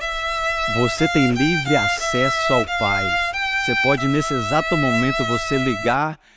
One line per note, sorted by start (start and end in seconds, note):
0.00 0.98 E5
0.98 1.31 F5
1.35 1.65 G5
1.65 1.98 F5
1.99 2.66 E5
2.67 3.32 F5
3.32 3.97 G5
3.97 5.97 E5